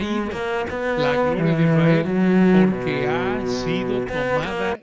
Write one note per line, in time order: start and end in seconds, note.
0.00 0.31 G#3
0.31 0.65 A#3
0.70 1.37 B3
1.37 2.05 E3
2.05 2.71 F#3
2.71 4.07 B2
4.08 4.42 B3
4.43 4.75 A#3